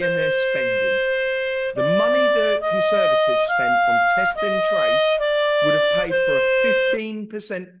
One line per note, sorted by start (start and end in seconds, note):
0.00 1.74 C5
1.75 2.60 D5
2.60 3.47 D#5
3.47 4.34 F5
4.35 5.19 D#5
5.19 6.06 D5
6.09 6.96 C5